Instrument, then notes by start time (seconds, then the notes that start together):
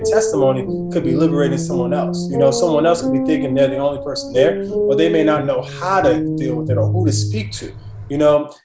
tuba
0.00 A3
0.32 G3
0.66 F3
1.01 E3
1.68 F3
2.32 A#3
3.01 C4
3.67 C#4
4.34 G3
4.69 G#3
5.35 C#3
6.02 D#3
6.67 G#2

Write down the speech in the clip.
testimony could be liberating someone else. You know, someone else could be thinking they're the only person there, or they may not know how to deal with it or who to speak to, you know.